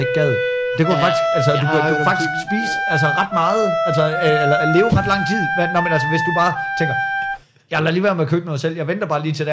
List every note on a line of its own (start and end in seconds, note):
0.00 0.81 B4
0.83 1.62 E5
1.62 2.44 F#5
2.46 3.28 G5
3.30 4.09 E5
4.09 4.92 F5
4.95 5.75 G5
5.75 6.54 A5
6.54 7.36 G5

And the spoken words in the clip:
ikke gad. Det kunne Ja, faktisk, altså, jeg du, du om faktisk spise altså, ret meget, altså, øh, eller leve ret lang tid. Men, nå, men altså, hvis du bare tænker, jeg lader lige være med at købe noget selv, jeg venter bare lige til, der